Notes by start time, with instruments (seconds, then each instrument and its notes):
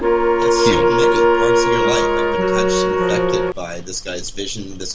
0.00 bassoon A#3, clarinet F4, oboe A#4, flute C#5
1.82 bassoon G#3
2.36 bassoon F#3, clarinet F#4
2.97 bassoon F3